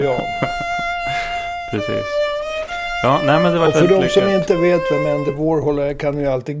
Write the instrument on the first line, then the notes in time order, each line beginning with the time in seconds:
violin
0.00 F5
1.77 D5
2.41 D#5
2.67 F5
3.10 D5
3.57 D#5
4.00 D5
4.49 C5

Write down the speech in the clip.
jag. Precis. Ja, nej men det var Och för de lyckat. som inte vet vem Andy Warhol är kan ju alltid